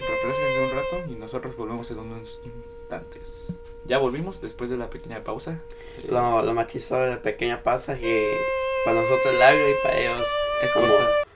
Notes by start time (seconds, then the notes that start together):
0.00 C5
1.06 A#4
8.03 C5
10.17 D5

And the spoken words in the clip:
refresquense un rato y nosotros volvemos en unos instantes. Ya volvimos después de la pequeña pausa. Lo, lo más chistoso de la pequeña pasa es que para nosotros es largo y para ellos es como- corta.